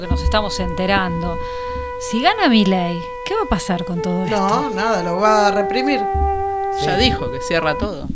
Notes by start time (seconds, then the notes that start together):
0.02 B4
3.95 A4
5.22 G4
7.17 B4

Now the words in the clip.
que nos estamos enterando, Si gana mi ley, ¿qué va a pasar con todo esto? No, nada, lo va a reprimir. Ya dijo que cierra todo.